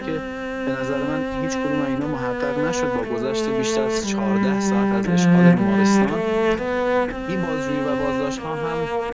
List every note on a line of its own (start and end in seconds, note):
0.00 2.01 C4
2.01 3.03 B3
3.03 4.02 A3
4.02 5.04 G3
5.06 5.57 F3
5.57 6.08 G3
6.08 6.58 A3
6.58 7.09 B3
7.10 8.38 C4
8.38 9.12 A#3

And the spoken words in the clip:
که به نظر من هیچ کدوم اینا محقق نشد با گذشت بیشتر از 14 ساعت از اشغال بیمارستان. این بازجویی و بازداشت ها هم